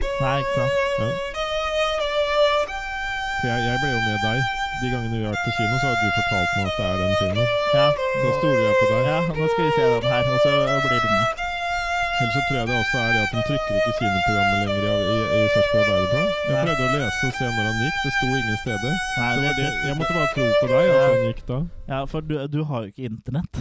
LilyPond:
\new Staff \with { instrumentName = "violin" } { \time 4/4 \tempo 4 = 90 cis''2 dis''4 d''4 | g''1 | f''2 dis''4 d''4 | c''2 ais'4 d''4 |
e''4 f''2 g''4 | dis''4 f''4 d''2~ | d''4 e''8 fis''8 g''2 | fis''2 e''8 d''8 c''4 | }